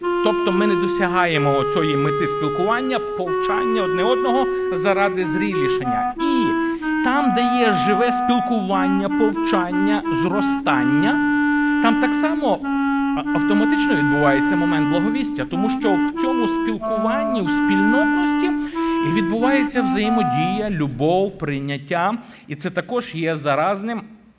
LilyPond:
\new Staff \with { instrumentName = "clarinet" } { \time 4/4 \tempo 4 = 93 f'2 gis'2~ | gis'4 fis'2. | dis'8 fis'8 b8 e'4 dis'8 b4~ | b4. cis'8 d'8 e'8 d'8 e'8 |
cis'8 d'2. cis'8~ | cis'8 d'2.~ d'8 | c'8 d'8 e'4 a4 d'4~ | d'4 e'4 d'8 c'8 b4 | }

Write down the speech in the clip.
Тобто ми не досягаємо цієї мети спілкування, повчання одне одного заради зрілішання. І там, де є живе спілкування, повчання, зростання, там так само автоматично відбувається момент благовістя, тому що в цьому спілкуванні, в спільнотності відбувається взаємодія, любов, прийняття, і це також є заразним